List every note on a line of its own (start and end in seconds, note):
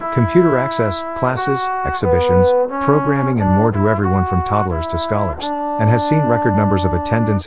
0.00 1.34 E4
1.36 2.01 F#4
2.01 2.68 B3
2.68 3.36 C#4
3.38 3.72 D4
3.73 4.03 E4
4.03 4.70 F#4
4.70 5.37 E4
5.40 7.42 D4